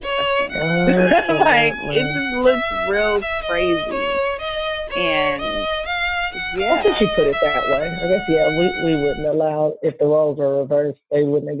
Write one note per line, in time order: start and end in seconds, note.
0.03 0.49 C#5
0.49 0.98 F#5
0.98 1.93 G#5
1.93 2.42 F#5
2.45 2.93 E5
2.93 3.17 F#5
3.21 3.41 E5
3.41 3.90 D#5
3.90 4.39 C#5
4.39 4.87 D#5
4.90 5.38 C#5
5.38 5.85 D#5
5.85 6.32 F5
6.32 6.57 F#5
6.59 6.81 F5
6.81 7.30 D#5
7.32 7.80 E5
7.80 9.26 F#5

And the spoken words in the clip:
I can't. like, it just looks real crazy. And yeah. I think she put it that way. I guess, yeah, we, we wouldn't allow, if the roles were reversed, they wouldn't have